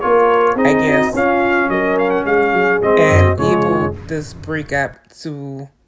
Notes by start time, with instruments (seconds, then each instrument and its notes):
0.00 tuba A#3, trombone F4, horn A#4, trumpet C#5
0.55 tuba C4, trombone D#4, horn G#4, trumpet D#5
0.85 horn F#4
1.13 tuba C#4, trombone C#4, horn F4, trumpet F5
1.68 tuba F#3, horn A#4, trumpet D#5
1.98 trumpet F5
2.10 trumpet F#5
2.25 tuba G#3, horn G#4, trumpet F5
2.53 tuba F#3
2.82 tuba G#3, trombone C4, trumpet D#5
3.09 tuba F#2, horn F#4
3.37 tuba C#3, trombone G#3, horn F4, trumpet C#5